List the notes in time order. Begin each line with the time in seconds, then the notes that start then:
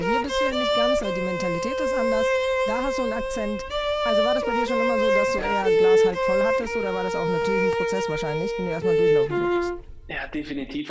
0.00 A#4
0.28 C5
0.51 D5
1.02 C5
3.70 D5
4.43 A#4
4.67 C5
5.42 A#4
5.64 A4
6.14 C5
6.65 A#4
8.81 A4
9.29 F4